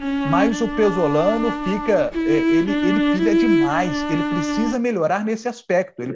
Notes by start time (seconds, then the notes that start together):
0.00 C#4
0.50 D4
2.14 E4
2.66 D4
3.18 E4
3.69 D4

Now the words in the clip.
Mas o Pesolano fica, é, ele, ele pilha demais, ele precisa melhorar nesse aspecto, ele